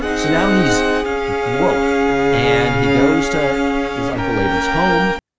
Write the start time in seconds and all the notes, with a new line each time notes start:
0.00 C4 D#4 G#4 F#5
1.03 C#4 F5
2.09 C#3
3.13 C#4
4.16 A#3 A#4 G5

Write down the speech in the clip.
So now he's broke and he goes to his uncle Laban's home